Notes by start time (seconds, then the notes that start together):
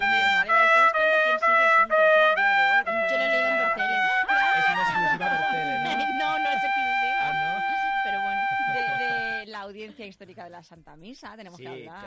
0.00 G5
0.47 E5
0.93 D#5
1.41 E5
1.90 D#5
2.36 G5
2.85 E5
3.78 F#5
4.27 G5
4.74 A#5
4.93 A5
5.20 G5